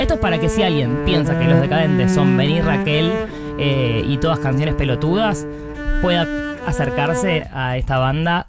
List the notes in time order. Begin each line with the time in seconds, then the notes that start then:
0.01 A3
0.83 D3
1.24 E3
1.64 F#3
2.47 G3
2.86 A3
3.30 D3
5.75 D4
6.58 B3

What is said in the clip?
Esto es para que si alguien piensa que los decadentes son Venir Raquel eh, y todas canciones pelotudas, pueda acercarse a esta banda.